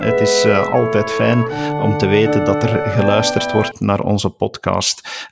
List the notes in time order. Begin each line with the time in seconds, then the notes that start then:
0.00 G#3 B3 B4 E5
0.73 A3 E4 A4 C#5
1.49 D3 D4 F#5
2.23 D4 A4 D5
2.62 C#4
2.98 B3 D4 G5
3.36 E4